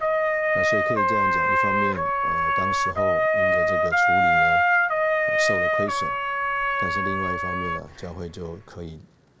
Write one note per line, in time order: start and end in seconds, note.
0.00 0.96 D#5
0.96 1.94 C5
1.95 2.94 C#5
2.95 3.91 D#5
3.91 4.89 F5
4.89 5.87 D#5
5.87 7.84 C#5